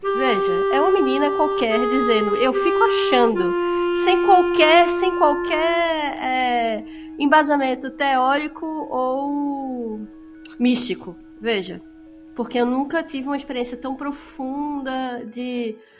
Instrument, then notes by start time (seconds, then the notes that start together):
clarinet
0.02 G4
1.67 G#4
2.51 G4
3.32 F4
5.82 D#4